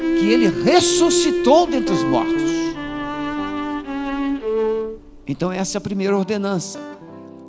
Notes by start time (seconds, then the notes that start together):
0.00 E4
0.53 F4
1.67 E4
2.74 D4
3.84 C#4
4.41 A3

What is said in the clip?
que ele ressuscitou dentre os mortos. Então, essa é a primeira ordenança.